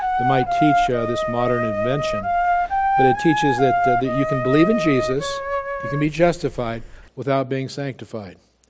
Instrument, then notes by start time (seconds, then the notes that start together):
flute
0.00 F#5
0.45 F5
0.91 D#5
2.22 F5
2.69 G5
3.14 G#5
3.58 F5
4.03 D#5
5.19 C#5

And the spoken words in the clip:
that might teach uh, this modern invention. But it teaches that, uh, that you can believe in Jesus, you can be justified without being sanctified.